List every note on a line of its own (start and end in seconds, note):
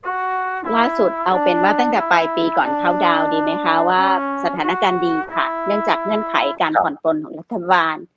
0.04 0.64 F#4
0.64 1.30 E4
1.31 1.97 D4
1.97 2.63 E4
2.63 3.94 D4
3.95 4.61 C#4
4.62 5.28 F#4
5.28 6.58 E4